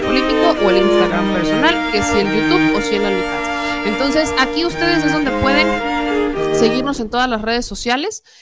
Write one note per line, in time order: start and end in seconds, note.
0.00 0.56 C4
0.00 0.56 D#4
0.00 0.27 G4
0.00 0.57 D#5
0.27 0.54 A4
0.56 0.81 A#3
0.56 1.10 F4
0.56 5.24 A#4
0.56 1.12 D5
0.81 1.09 G#3
1.10 1.38 G3
1.10 1.93 D#4
1.10 1.67 D#5
1.41 1.68 D#3
1.68 2.22 A#3
1.68 2.24 F5
1.93 2.21 D4
2.22 2.76 D#3
2.22 2.75 D#4
2.22 2.74 G5
2.74 4.69 A#3
2.74 4.68 D4
2.74 4.67 F5
4.69 5.24 D#3
4.69 5.79 D#4
4.69 5.25 G5
5.24 5.78 G#3
5.24 5.78 C5
5.24 6.35 F5
5.78 6.33 A#3
5.78 6.37 D4
5.78 6.06 A#4
6.08 6.33 G#4
6.33 6.91 D#3
6.33 6.92 A#3
6.33 6.88 G4
6.33 6.90 D#5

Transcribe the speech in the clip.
político o el Instagram personal, que si el YouTube o si el OnlyFans. Entonces, aquí ustedes es donde pueden seguirnos en todas las redes sociales.